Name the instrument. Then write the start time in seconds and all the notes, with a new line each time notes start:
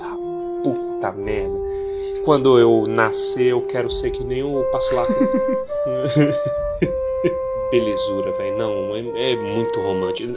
horn
0.00 F4
1.13 G4
4.52 C5
5.68 D5
6.82 C5
9.04 A#4